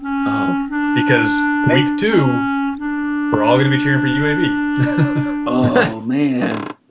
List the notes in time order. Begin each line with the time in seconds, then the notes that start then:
0.00 C#4
0.68 D4
2.06 C#4
2.77 D4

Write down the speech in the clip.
Oh, Because week two, we're all going to be cheering for UAB. oh man.